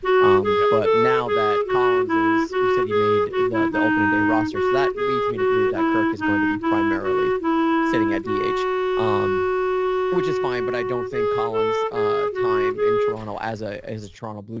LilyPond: \new Staff \with { instrumentName = "clarinet" } { \time 4/4 \tempo 4 = 146 fis'4 gis'4 a'4 gis'4 | fis'4 e'4 fis'4 gis'4 | fis'8 e'8 dis'2 fis'4 | gis'4 fis'4 e'4 dis'4 |
e'4 fis'4 e'2 | fis'1~ | fis'2. gis'4 | a'4 gis'4 fis'4 gis'4 | }